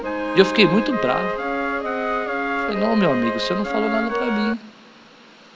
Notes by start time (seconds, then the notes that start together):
0.00 G#3 D#4 C5 G#5
0.91 G#4 D#5
1.37 C#4 C#5 F5
1.81 C4 D#5 F#5
2.26 C#4 C#5 F5
2.72 G#3 C5 D#5
3.63 C#4 C#5 F5
4.09 A#3 A#4 F#5